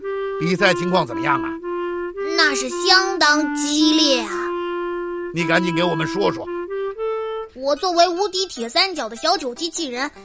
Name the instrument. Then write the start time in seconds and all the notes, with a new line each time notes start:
clarinet
0.00 G4
0.55 F4
1.06 E4
1.59 F4
2.13 G4
2.67 F4
3.23 D4
3.76 E4
4.27 F4
5.35 E4
6.43 F4
6.67 G4
6.94 A4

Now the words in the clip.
比赛情况怎么样啊？那是相当激烈啊！你赶紧给我们说说。我作为无敌铁三角的小九机器人，